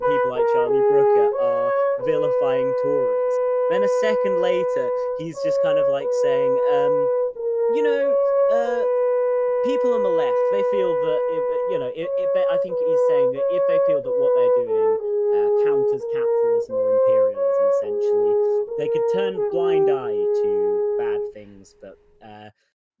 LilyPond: \new Staff \with { instrumentName = "horn" } { \time 4/4 \tempo 4 = 90 b'8 ais'8 gis'4 cis''4 b'4~ | b'1 | cis''4 b'2 ais'4 | cis''4 b'2.~ |
b'2 cis''4 b'4 | cis''4 b'4 a'8 gis'4. | ais'4 c''4 cis''8. gis'4~ gis'16 | ais'4 gis'16 g'8. gis'2 | }